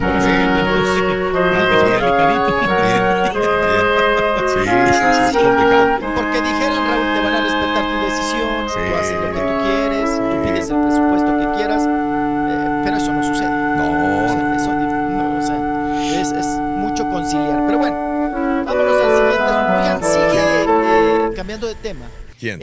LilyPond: <<
  \new Staff \with { instrumentName = "flute" } { \time 4/4 \tempo 4 = 90 fis''4 cis''4 dis''4 f''8 fis''16 gis''16 | fis''4 dis''2 f''4 | g''4 gis''2.~ | gis''4 dis''4 e''2 |
fis''1~ | fis''1~ | fis''1 | d''4 e''4 d''4 cis''4 | }
  \new Staff \with { instrumentName = "oboe" } { \time 4/4 ais'2 c''4 cis''4~ | cis''4 c''2 gis'4 | ais'4 c''2.~ | c''2 cis''4 a'4~ |
a'1~ | a'1~ | a'1 | b'2 a'8 gis'8 a'4 | }
  \new Staff \with { instrumentName = "clarinet" } { \time 4/4 cis'4 fis'2 gis'4 | ais'4 gis'4. fis'8 f'8 dis'8 | cis'4 dis'2.~ | dis'4 gis'2 e'4 |
d'1~ | d'1~ | d'2.~ d'8 e'8 | fis'4 b4 e'2 | }
  \new Staff \with { instrumentName = "bassoon" } { \time 4/4 fis2 f8 dis8 cis4 | fis4 gis2 cis'8 c'8 | ais4 gis2.~ | gis2 cis'2 |
d'2 d2~ | d1~ | d2 d'4. cis'8 | b8 a8 gis8 fis8 e4 a4 | }
>>